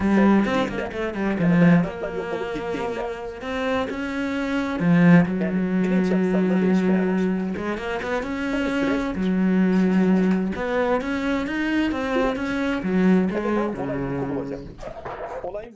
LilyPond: \new Staff \with { instrumentName = "cello" } { \time 4/4 \tempo 4 = 131 g4 c'8 ais8 a8 g8 f4 | ais2.~ ais8 c'8~ | c'8 cis'2 f4 fis8~ | fis1~ |
fis8 gis8 ais8 b8 cis'2 | fis2. b4 | cis'4 dis'4 c'4 cis'4 | fis4 gis4 cis2 | }